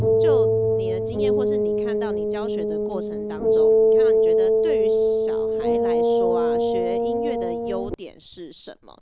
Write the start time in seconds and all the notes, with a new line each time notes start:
0.00 A3
1.13 G#3
3.40 A3
5.61 A#3